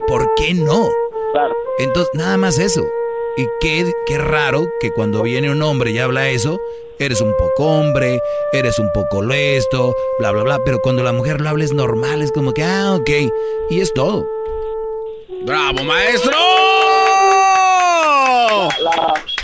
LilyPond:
\new Staff \with { instrumentName = "horn" } { \time 4/4 \tempo 4 = 110 a'4 ais'4 a'8 ais'8 c''4 | ais'1~ | ais'1~ | ais'4 c''4 d''2~ |
d''4 c''2.~ | c''4 a'2.~ | a'1 | fis'4 b'4 a'4. g'8 | }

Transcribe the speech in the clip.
por qué no? Claro. Entonces, nada más eso. Y qué, qué raro que cuando viene un hombre y habla eso, eres un poco hombre, eres un poco lesto, bla, bla, bla. Pero cuando la mujer lo habla es normal, es como que, ah, ok. Y es todo. ¡Bravo, maestro! La-